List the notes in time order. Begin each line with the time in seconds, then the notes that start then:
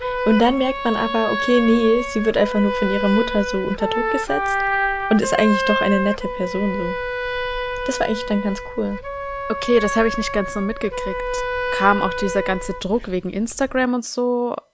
0.00 B4
0.42 C#5
2.34 B4
3.79 A4
4.27 G4
5.21 C5
6.19 B4
9.02 C#5
10.91 B4